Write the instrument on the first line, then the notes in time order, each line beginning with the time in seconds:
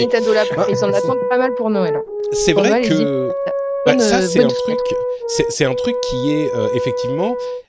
horn
0.00 B4
1.70 A4
2.06 G#4
2.78 C#5
4.18 B4
5.20 A#4
5.58 B4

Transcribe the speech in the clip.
Nintendo Labo. Bah, Ils en attendent pas mal pour Noël. C'est vrai Noël, que Bah, ça, c'est un truc. C'est c'est un truc qui est euh, effectivement.